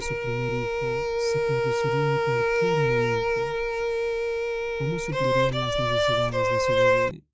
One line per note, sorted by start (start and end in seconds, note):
0.00 5.12 A#4
5.12 5.52 C5
5.52 6.31 D5
6.31 7.10 C5